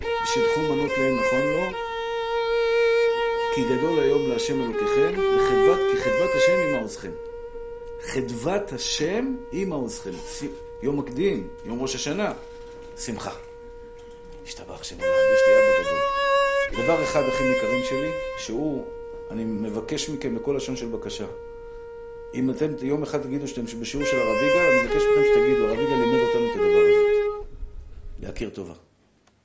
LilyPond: \new Staff \with { instrumentName = "violin" } { \time 4/4 \tempo 4 = 70 ais'4 c''4 ais'2~ | ais'4. gis'8 g'4 c''4 | ais'1~ | ais'1~ |
ais'4. c''4 cis''4 c''8~ | c''4. ais'2~ ais'8~ | ais'1 | c''4 gis'4 ais'4 gis'4 | }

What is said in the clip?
ושטחו מנות להן, נכון לו? כי גדול היום להשם אלוקיכם, וחדבת, כי חדבת השם עם מעוזכם. חדבת השם עם מעוזכם. יום מקדים, יום ראש השנה, שמחה. השתבח שם הולד, יש לי אבא גדול. דבר אחד, אחים יקרים שלי, שהוא, אני מבקש מכם בכל לשון של בקשה. אם אתם יום אחד תגידו שאתם בשיעור של הרב יגאל, אני מבקש מכם שתגידו, הרב יגאל לימד אותנו את הדבר הזה. להכיר טובה.